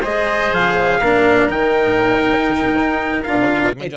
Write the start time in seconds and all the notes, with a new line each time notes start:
0.00 G#3 G#4 C5 D#5
0.52 F3 F5
0.99 A#3 D4 A#4
1.49 D#3 D#4 G5
2.73 D#4
3.23 D4 F4 F5